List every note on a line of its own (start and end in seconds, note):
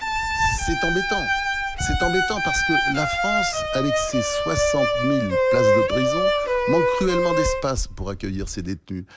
0.00 0.58 A5
0.58 1.75 G5
1.77 2.35 F#5
2.35 2.94 G5
2.94 3.52 F5
3.52 4.11 D#5
4.11 5.29 D5
5.29 5.88 C5
5.88 6.45 D5
6.45 7.04 B4
7.07 7.66 C5